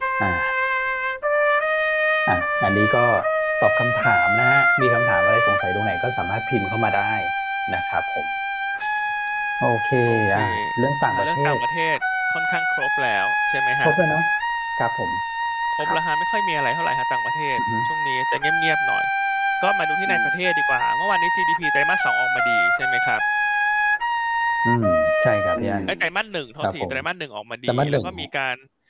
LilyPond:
\new Staff \with { instrumentName = "trumpet" } { \time 4/4 \tempo 4 = 75 c''4. d''8 dis''4 d''4 | dis''4 f''4 d''4 g''4~ | g''2. gis''4~ | gis''4 ais''2 fis''4 |
gis''2 ais''2~ | ais''2. g''4~ | g''4. gis''8 ais''4 gis''8 fis''8 | f''8 fis''8 gis''4 ais''4 dis''4 | }